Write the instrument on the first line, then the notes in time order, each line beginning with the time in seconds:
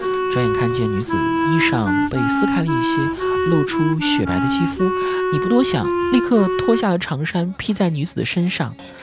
clarinet
0.00 F#4
1.06 E4
1.82 D4
2.11 C#4
2.63 E4
3.16 F#4
3.68 E4
3.97 D4
4.22 C#4
4.76 F#4
5.79 F4
6.31 F#4